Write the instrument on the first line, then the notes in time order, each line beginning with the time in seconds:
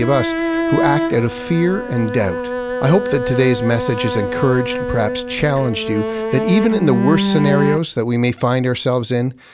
cello
0.00 E4
1.11 B3
5.58 A3
6.70 G3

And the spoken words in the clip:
of us who act out of fear and doubt. I hope that today's message has encouraged and perhaps challenged you that even in the worst scenarios that we may find ourselves in,